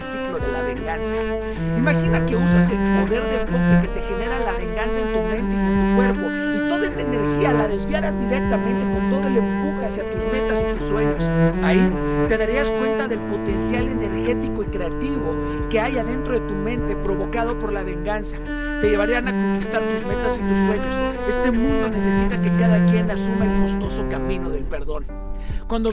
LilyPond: \new Staff \with { instrumentName = "cello" } { \time 4/4 \tempo 4 = 78 c'8 b8 a4 e4 f8 g8 | a8 f8 ais4 a4 g4 | d'4 d4 g2~ | g4 a4 d8 e8 fis8 d8 |
a4 a,2 d4~ | d1 | d'4 g8 a8 b8 g8 c'8 b8 | a8 g8 f4 g4 c4 | }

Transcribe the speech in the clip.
ciclo de la venganza. Imagina que usas el poder de enfoque que te genera la venganza en tu mente y en tu cuerpo y toda esta energía la desviaras directamente con todo el empuje hacia tus metas y tus sueños. Ahí te darías cuenta del potencial energético y creativo que hay adentro de tu mente provocado por la venganza. Te llevarían a conquistar tus metas y tus sueños. Este mundo necesita que cada quien asuma el costoso camino del perdón. Cuando